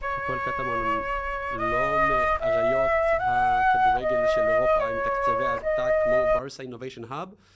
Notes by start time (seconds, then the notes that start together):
0.01 C#5
1.58 D#5
2.40 E5
3.19 F#5
4.00 D#5
4.79 C#5
5.62 D#5